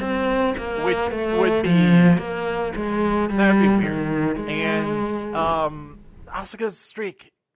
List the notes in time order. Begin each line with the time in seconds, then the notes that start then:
0.00 C4
0.57 A#3
1.11 A3
1.64 F3
2.18 A#3
2.76 G#3
3.30 G3
3.82 D#3
4.35 G#3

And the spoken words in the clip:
which would be that would be weird. And um, Asuka's streak